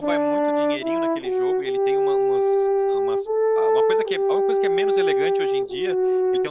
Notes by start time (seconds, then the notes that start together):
0.01 D4
0.80 E4
1.23 F#4
1.64 G4
3.25 A4
4.05 G4
5.69 F#4